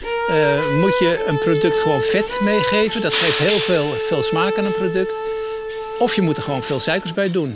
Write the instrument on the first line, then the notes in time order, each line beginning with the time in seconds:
violin
0.03 A#4
0.56 B4
1.16 A4
2.28 B4
2.87 A4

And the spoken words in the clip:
uh, moet je een product gewoon vet meegeven. Dat geeft heel veel, veel smaak aan een product. Of je moet er gewoon veel suikers bij doen.